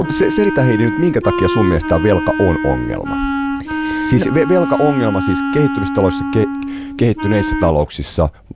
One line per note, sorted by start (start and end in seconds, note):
0.01 1.20 D#4
1.20 1.79 F4
1.79 3.00 D#4
3.01 3.62 C#4
3.64 4.20 D#4
4.20 7.08 C#4
7.15 7.71 D#4